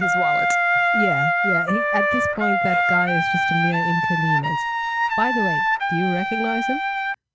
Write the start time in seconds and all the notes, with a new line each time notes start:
0.00 F5
1.66 D5
2.40 F5
3.07 G5
3.73 A5
4.43 A#5
5.10 A5
5.79 G5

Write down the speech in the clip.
his wallet. Yeah, yeah. He, at this point, that guy is just a mere inconvenience. By the way, do you recognize him?